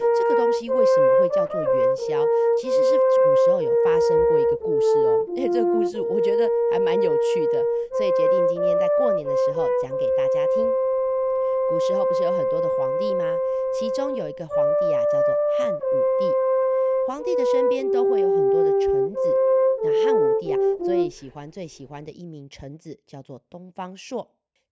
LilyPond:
\new Staff \with { instrumentName = "horn" } { \time 4/4 \tempo 4 = 91 ais'4 c''4 d''16 dis''16 c''8 ais'4 | c''4. ais'4. a'4 | f'4 ais'2. | c''4 d''4 c''8 b'8 c''4~ |
c''1~ | c''2 d''2 | c''2 b'4 g'4~ | g'4 c''4 a'4 g'8 f'8 | }